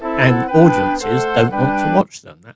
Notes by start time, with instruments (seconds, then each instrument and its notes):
0.00 bassoon C4, clarinet E4, oboe A4, flute E5
0.27 flute F#5
0.47 bassoon B3, clarinet D4, oboe B4, flute G5
0.99 bassoon A3, clarinet A4, oboe C5, flute F#5
1.50 bassoon G3, clarinet D4, oboe B4, flute G5